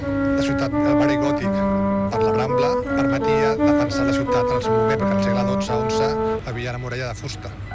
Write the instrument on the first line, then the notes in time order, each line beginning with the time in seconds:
bassoon
0.00 C#4
0.70 D4
1.41 G3
2.11 A3
2.45 B3
2.84 C#4
3.19 A3
3.57 D4
3.89 C#4
4.25 B3
4.61 A3
4.98 G3
5.66 A3